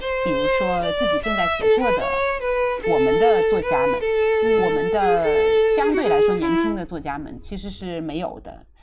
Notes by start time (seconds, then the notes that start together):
0.00 C5
0.82 D5
1.23 E5
1.61 A4
1.80 B4
2.00 C#5
2.39 B4
2.82 A4
3.62 B4
4.00 A4
4.99 G#4
5.23 A4
5.82 G#4
5.92 F#4
6.02 G#4
6.41 E4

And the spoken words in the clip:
比如说自己正在写作的。我们的作家们，我们的相对来说年轻的作家们其实是没有的，